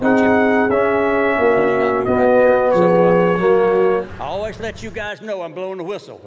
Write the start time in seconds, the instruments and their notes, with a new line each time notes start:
0.00 tuba C4, trombone D#4, horn G#4, trumpet F#5
0.69 tuba C#4, trombone C#4, trumpet E5
1.38 tuba A#3, horn F#4
2.05 trombone B3, tuba B3, trumpet D#5
2.71 tuba F3, horn G#4, trumpet C#5
3.37 tuba F#3, trombone A#3, horn F#4